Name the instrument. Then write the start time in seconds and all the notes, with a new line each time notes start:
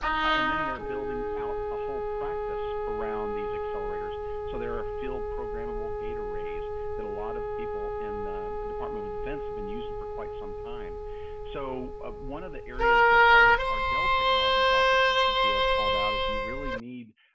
oboe
0.02 D#4
0.78 G#4
12.79 A#4
13.57 C5